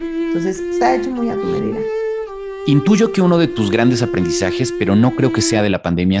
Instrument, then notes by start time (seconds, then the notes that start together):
viola
0.00 E4
0.56 F4
1.16 G4
1.72 A4
2.26 G4
3.39 F4
5.07 E4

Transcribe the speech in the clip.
Entonces, está hecho muy a tu medida. Intuyo que uno de tus grandes aprendizajes, pero no creo que sea de la pandemia,